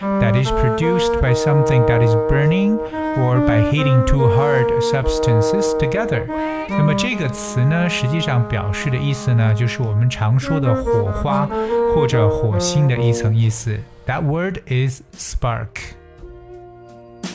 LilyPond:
\new Staff \with { instrumentName = "bassoon" } { \time 4/4 \tempo 4 = 144 g4 a4 ais4 dis4~ | dis2. dis'4 | d'4 c'4 ais2 | dis2. dis'4 |
g4 gis2.~ | gis1~ | gis4 cis'8 c'8 ais8 gis8 g8 a8 | ais4 dis4 f4 ais,4 | }